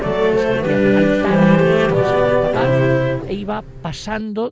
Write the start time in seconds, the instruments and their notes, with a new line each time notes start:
0.00 double bass F#3, cello A3, viola A4, clarinet D5
0.34 clarinet C5
0.61 double bass G3, cello D4, viola G4, clarinet B4
1.28 double bass E3, cello G3, clarinet C5
1.59 cello A3
1.89 double bass B2, cello B3, clarinet D5
2.55 double bass C3, cello E4, clarinet C5